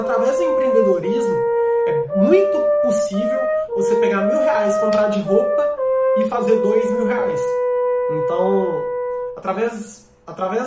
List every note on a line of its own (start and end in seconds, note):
0.00 1.02 C5
1.02 2.08 A#4
2.09 3.12 D5
3.12 3.65 D#5
3.68 4.15 A#4
4.15 5.21 D#5
5.25 5.77 D5
5.77 6.30 C5
6.30 9.46 B4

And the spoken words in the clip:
através do empreendedorismo, É muito possível você pegar mil reais, comprar de roupa e fazer dois mil reais. Então, através, através